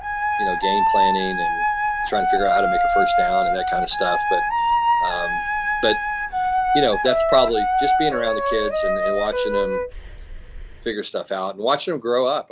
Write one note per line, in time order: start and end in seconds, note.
0.00 0.60 G#5
0.61 1.18 A5
1.18 2.08 G#5
2.10 2.38 F#5
2.38 3.56 F5
3.56 3.86 F#5
3.91 4.50 G#5
4.50 5.09 A#5
5.09 6.29 G#5
6.30 6.90 F#5
6.91 7.05 G#5
7.05 7.50 E5
7.51 8.11 F#5
8.11 8.70 C#5
8.70 9.30 D#5
9.30 9.90 B4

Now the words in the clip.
you know, game planning and trying to figure out how to make a first down and that kind of stuff. But, um, but you know, that's probably just being around the kids and, and watching them figure stuff out and watching them grow up.